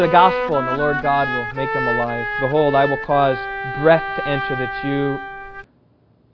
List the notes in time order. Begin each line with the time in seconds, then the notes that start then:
0.00 B3
0.52 E4
0.78 F#4
1.02 G#4
1.55 A4
2.06 G#4
2.55 A4
3.10 G4